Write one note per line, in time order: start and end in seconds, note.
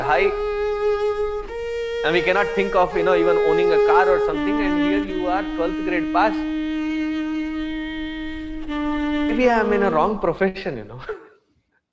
0.00 1.45 G#4
1.48 2.90 A#4
2.90 4.33 G#4
4.33 5.05 D4
5.08 8.68 D#4
8.68 9.40 D4
9.41 10.13 A#3